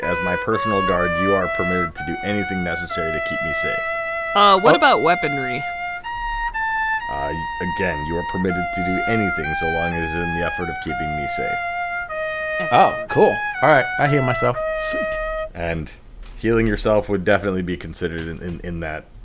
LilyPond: \new Staff \with { instrumentName = "trumpet" } { \time 4/4 \tempo 4 = 124 b'4 cis''4 d''4 e''4 | fis''2 e''2~ | e''4. f''2~ f''8~ | f''8 ais''4 a''4 ais''4.~ |
ais''4. f''2 g''8~ | g''8 gis''4. fis''8 f''4.~ | f''4 dis''2 gis''4 | fis''4 e''4 dis''2 | }